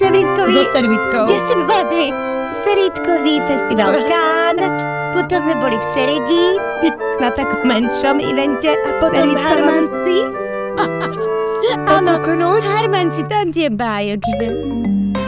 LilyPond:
<<
  \new Staff \with { instrumentName = "trumpet" } { \time 4/4 \tempo 4 = 144 c''8 d''8 e''4 f''4 d''4 | g''2. f''4~ | f''4 e''2 f''4~ | f''8. a''2 ais''8 a''8 g''16~ |
g''8. a''8 g''8 f''4 g''8 f''8 e''16~ | e''16 d''8 e''8 f''8 d''2 e''16~ | e''8. d''4 e''4 cis''4~ cis''16 | d''1 | }
  \new Staff \with { instrumentName = "horn" } { \time 4/4 g'4 c''2 ais'8 a'8 | d''4 c''4 ais'4 a'4~ | a'1~ | a'8. d''2.~ d''16~ |
d''8. cis''4 a'4 g'4~ g'16~ | g'8. c''2 b'4 c''16~ | c''8. b'2 a'4~ a'16~ | a'1 | }
  \new Staff \with { instrumentName = "trombone" } { \time 4/4 e'8 f'8 g'4 c'4 f'4~ | f'4 e'2. | d'2 cis'4 d'4~ | d'8. f'2. e'16~ |
e'16 d'8 e'4 f'8 e'8 d'4 e'16~ | e'8. a'2 g'4~ g'16~ | g'2. e'4 | fis'1 | }
  \new Staff \with { instrumentName = "tuba" } { \time 4/4 c4 c'8 ais8 a8 g8 f4 | ais4 c'4 cis'4 d'4 | f8 g8 a2 d4~ | d8. d'4 ais8 a8 ais8 a8 ais16~ |
ais8. a4 d'8 c'8 b4 c'16~ | c'16 b8 a8 g8 f4 g4 c'16~ | c'8. g4 e4 a4~ a16 | d1 | }
>>